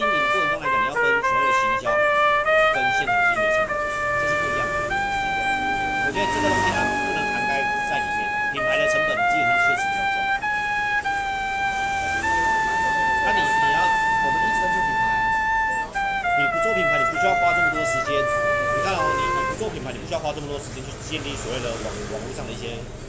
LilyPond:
\new Staff \with { instrumentName = "trumpet" } { \time 4/4 \tempo 4 = 98 d''4 c''8 ais'8 c''4 d''4 | dis''8 g''8 f''8 dis''8 d''2 | g''2 ais''4 gis''4~ | gis''2 dis''4 f''4 |
g''4 gis''4 g''2 | a''1~ | a''2 g''8 f''8 e''4 | f''4 e''8 d''4. c''4 | }